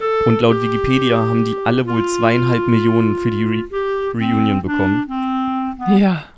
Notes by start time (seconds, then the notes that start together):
0.00 A4
0.46 G4
1.84 F4
3.70 G4
4.17 C4
4.64 D4
5.06 C4
5.77 B3